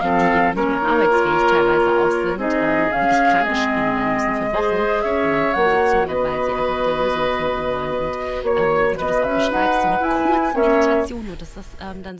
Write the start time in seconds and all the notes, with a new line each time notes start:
0.00 F3 C4 A4 F5
0.54 A#3 C#4 A#4 C#5
0.81 D#4
1.10 F4
2.36 C4 D#4 G#4 D#5
2.91 C#4 F5
3.44 G#3 C4 D#5
4.51 G#4 C5
5.01 C#4 C#5 E5
5.53 A#3 F#4 F#5
6.06 B3 B4 D#5
8.42 A#3 C#5
8.96 B3 B4 D#5
9.23 C#4 E5
9.50 D#4 F#5
10.00 E4 G#5
10.54 A#3 C#4 C#5 E5